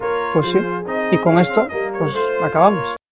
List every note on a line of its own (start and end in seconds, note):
0.00 0.41 A#3
0.00 0.83 F4
0.00 0.40 A#4
0.00 0.42 C#5
0.41 0.84 F3
0.41 1.70 G#4
0.41 0.84 C5
0.86 1.29 C4
0.86 1.27 D#4
0.86 1.26 D#5
1.26 1.47 C#4
1.26 1.71 C#4
1.26 1.68 F5
1.47 1.69 C4
1.68 2.12 G3
1.68 2.13 A#3
1.68 2.11 A#4
1.68 1.90 D#5
1.93 2.14 C#5
2.11 2.55 A3
2.11 2.97 F4
2.11 2.54 C5
2.11 2.56 C5
2.55 2.97 A#3
2.55 2.97 A#4
2.55 2.97 C#5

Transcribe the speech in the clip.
Pues sí. Y con esto, pues acabamos.